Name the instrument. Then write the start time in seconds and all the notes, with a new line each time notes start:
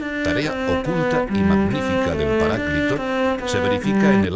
cello
0.00 D4
0.45 C4
0.85 B3
1.29 G3
1.72 C4
2.12 A3
2.55 D4
2.96 C4
3.39 B3
3.83 G3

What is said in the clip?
tarea oculta y magnífica del Paráclito, se verifica en el